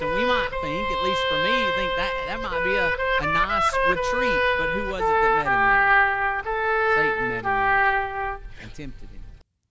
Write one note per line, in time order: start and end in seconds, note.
0.00 0.49 B4
0.51 2.48 C5
2.51 2.98 B4
2.98 3.21 C5
3.21 3.46 D5
3.48 3.72 E5
3.72 3.95 C5
3.95 4.93 B4
4.98 5.44 A4
5.44 6.42 G4
6.45 7.43 A4
7.43 8.42 G4